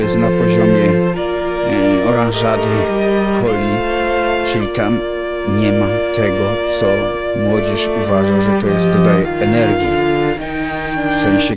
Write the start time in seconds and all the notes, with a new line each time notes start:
0.00 F3 F4 A4 C5
1.13 A#3 A#4 D5
2.31 A3 G4 D#5
2.87 G3
3.46 A3 F4 C5 F5
4.59 A#3 A#4 D5
7.50 A3
8.06 G3 G4
8.65 F3 D#5
9.22 D#3 F4 F5
9.80 D3
10.36 D#3 D#4 G5
10.95 D4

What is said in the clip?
jest na poziomie e, oranżady, coli, czyli tam nie ma tego, co młodzież uważa, że to jest, dodaje energii, w sensie